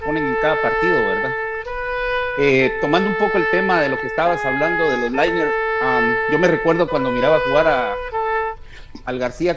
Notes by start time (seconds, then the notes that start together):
0.00 A4
1.65 B4
2.59 A4
4.24 G#4
5.12 A4
6.87 B4
8.12 A4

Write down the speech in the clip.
ponen en cada partido, ¿verdad? Eh, tomando un poco el tema de lo que estabas hablando de los liners, yo me recuerdo cuando miraba jugar a, al García